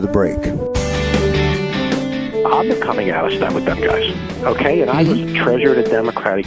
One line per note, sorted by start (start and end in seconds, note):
0.02 0.58 D4
0.58 1.16 B3
1.18 1.74 G3
1.74 2.32 C4
2.32 2.90 A3
2.90 3.19 B3
3.22 3.47 G3
3.47 3.76 C4
3.78 4.05 A3
4.05 4.34 F#3
4.38 4.63 B3
4.63 4.92 G#3
4.96 5.54 E3
5.58 6.10 A3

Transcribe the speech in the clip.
the break. I'm becoming out of step with them guys. Okay, and I was mm-hmm. a treasure of the Democratic